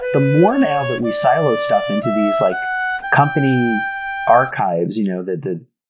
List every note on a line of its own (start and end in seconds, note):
0.00 0.50 B4
0.50 1.00 C#5
1.02 2.02 D5
2.02 2.50 E5
2.50 3.00 F#5
3.01 4.51 G5